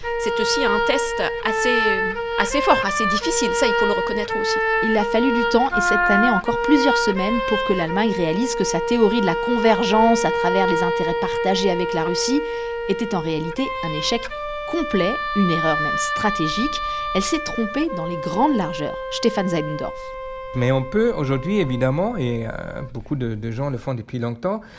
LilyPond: \new Staff \with { instrumentName = "oboe" } { \time 4/4 \tempo 4 = 84 ais'2 a'4 ais'8 c''8 | d''8 ais'4. a'4 ais'4 | f'4 ais'4 c''4 ais'4~ | ais'1~ |
ais'2. c''4 | d''1~ | d''4 c''2.~ | c''1 | }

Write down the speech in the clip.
c'est aussi un test assez, assez fort, assez difficile. Ça, il faut le reconnaître aussi. Il a fallu du temps et cette année encore plusieurs semaines pour que l'Allemagne réalise que sa théorie de la convergence à travers les intérêts partagés avec la Russie était en réalité un échec complet, une erreur même stratégique. Elle s'est trompée dans les grandes largeurs. Stéphane Zeidendorf. Mais on peut aujourd'hui, évidemment, et euh, beaucoup de, gens le font depuis longtemps,